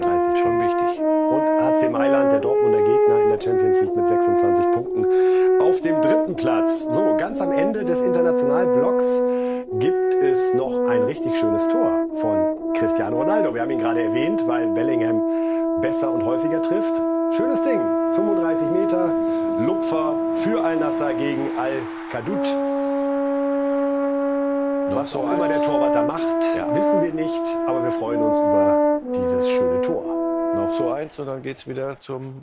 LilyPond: \new Staff \with { instrumentName = "horn" } { \time 4/4 \tempo 4 = 62 f'4 dis'4 cis'8 gis'4 fis'8 | f'4 fis'4 dis'8 e'8 dis'8 cis'8 | b2 fis'4 b8 e'8~ | e'8 dis'8 e'8 dis'8 e'2~ |
e'1~ | e'2. cis'4~ | cis'2 d'4 e'8 d'8 | e'4 d'4 b4 e'4 | }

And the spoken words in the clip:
30 Schon wichtig. Und AC Mailand, der Dortmunder Gegner in der Champions League mit 26 Punkten auf dem dritten Platz. So, ganz am Ende des Internationalblocks gibt es noch ein richtig schönes Tor von Cristiano Ronaldo. Wir haben ihn gerade erwähnt, weil Bellingham besser und häufiger trifft. Schönes Ding. 35 Meter, Lupfer für Al-Nassr gegen Al-Kadut. Was auch immer der Torwart da macht, ja. wissen wir nicht, aber wir freuen uns über dieses schöne Tor. Noch so eins und dann geht's wieder zum